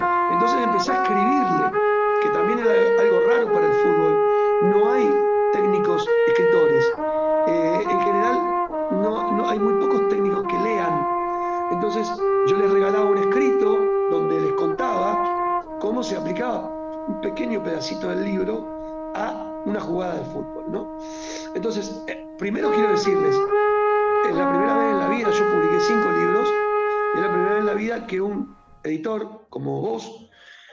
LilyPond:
\new Staff \with { instrumentName = "trombone" } { \time 4/4 \tempo 4 = 69 f'4 fis'4 gis'4 ais'4 | gis'2. ais'4 | dis'4 f'4 dis'8 f'8 g'4 | f'2 g'2~ |
g'4 f'4 dis'2~ | dis'1~ | dis'2 gis'8 g'8 gis'4 | cis'4 gis'2. | }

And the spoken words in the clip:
Entonces empecé a escribirle, que también era algo raro para el fútbol. No hay técnicos escritores. Eh, en general, no, no, hay muy pocos técnicos que lean. Entonces, yo les regalaba un escrito donde les contaba cómo se aplicaba un pequeño pedacito del libro a una jugada de fútbol, ¿no? Entonces, eh, primero quiero decirles, es la primera vez en la vida, yo publiqué cinco libros, es la primera vez en la vida que un editor como vos